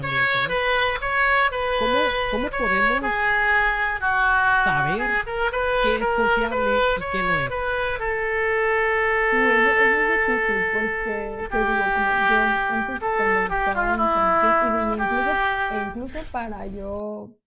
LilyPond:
\new Staff \with { instrumentName = "oboe" } { \time 4/4 \tempo 4 = 120 cis''4 b'4 cis''4 b'4~ | b'4 cis''4 gis'2 | fis'2 gis'8 ais'8 b'4 | ais'4 b'4 cis''4 b'4 |
a'1~ | a'2. g'4~ | g'2 a'4 g'8 f'8 | e'2 g'2 | }